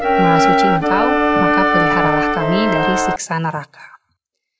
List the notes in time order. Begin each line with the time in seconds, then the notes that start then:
0.00 C#4 A#4 E5 G5
0.79 D4 A4 D5 F#5
2.38 D#4 C5 E5
2.77 F#5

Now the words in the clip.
Maha suci Engkau, maka peliharalah kami dari siksa neraka.